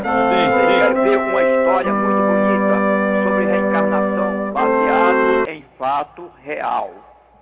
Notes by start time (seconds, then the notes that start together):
0.00 A3 C4 A4 F5
0.50 B3
0.94 C4 G4 E5
1.83 G3 B3 D5
4.54 A3 C4 C5
5.01 F#4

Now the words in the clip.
Olha, dei, Vocês dei. querem ver uma história muito bonita sobre reencarnação baseado em fato real?